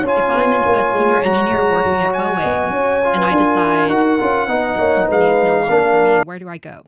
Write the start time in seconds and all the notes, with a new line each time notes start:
0.00 C#4 F4 C#5
0.07 G#5
0.33 B3
0.65 A#3
0.92 G#3
1.22 F#3 F#4 A#5
1.52 G#3
1.84 F#3
2.13 G#5
2.39 B3 D#5
2.70 C#4 C#5
3.03 F4
3.16 B4
3.31 D4 A#4
3.88 D#4 F#4 F#5
4.19 C#4 F4
4.47 B3 D#4 D#5
4.78 A#3 C#5
5.05 G#3 B4
5.11 F5
5.69 A#3 D4 A#4